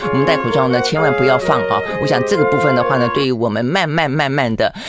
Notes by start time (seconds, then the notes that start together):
0.00 C#4 F4 G#4 C#5
0.21 C4
0.46 A#3 A#4
0.69 F#4 C5 F#5
0.94 G#3 G#4 C#5 F5
1.39 F#3 A#4 D#5
1.85 G#3 G#4 C5
2.12 G4
2.33 A3 F4 F5
2.79 A#3 C#5
3.04 A#4
3.16 G#4